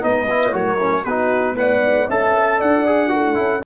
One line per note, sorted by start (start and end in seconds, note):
0.00 0.53 B3
0.00 0.26 D#4
0.00 0.53 B4
0.00 0.55 D#5
0.30 0.52 E4
0.52 1.05 F#3
0.52 0.78 F#4
0.52 1.04 A#4
0.52 1.04 C#5
0.78 1.04 C#4
1.04 2.08 B3
1.04 1.56 D#4
1.04 1.55 F#4
1.04 1.56 B4
1.56 2.07 B4
1.56 2.09 D5
1.56 2.10 F#5
2.09 2.60 C#4
2.09 2.85 A4
2.09 2.58 E5
2.09 2.60 A5
2.58 3.37 D4
2.58 3.10 D5
2.58 3.63 F#5
2.85 3.09 G#4
3.09 3.34 F#4
3.09 3.63 A4
3.34 3.63 C#4
3.34 3.60 E4